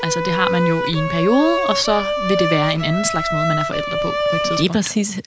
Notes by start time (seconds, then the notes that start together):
0.00 B4
0.94 C#5
1.83 D5
2.79 E5
3.71 D5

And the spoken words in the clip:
Altså det har man jo i en periode, og så vil det være en anden slags måde, man er forældre på på et tidspunkt. Det er præcis.